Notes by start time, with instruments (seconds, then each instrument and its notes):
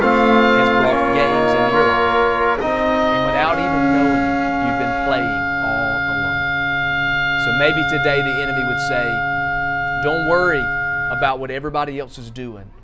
0.00 double bass A3, trombone C4, trumpet F4, oboe F5
0.85 double bass A#3, trombone C#4, oboe C#5
1.29 trombone D#4
1.71 trombone F4, trumpet A#4
2.59 double bass C4, trombone D#4, trumpet G#4, oboe D#5
3.47 trombone C#4, double bass C#4, oboe F5
5.19 double bass C#3